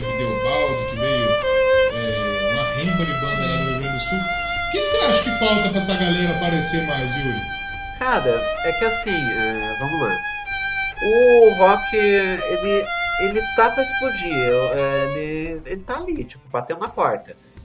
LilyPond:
\new Staff \with { instrumentName = "violin" } { \time 4/4 \tempo 4 = 126 c''2 d''4 c''4 | d''2 e''2 | f''2 d''4 f''4 | g''1~ |
g''4 dis''4 f''4 g''4 | gis''2 g''4 gis''4 | g''2 dis''4 f''4 | g''2 f''8 dis''8 cis''4 | }